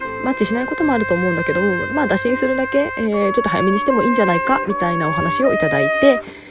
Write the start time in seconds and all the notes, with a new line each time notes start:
0.00 C5
3.12 C#5
3.89 C5
4.68 C#5
5.42 D#5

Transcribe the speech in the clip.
マッチしないこともあると思うんだけども、まあ、打診するだけ、えー、ちょっと早めにしてもいいんじゃないかみたいなお話をいただいて、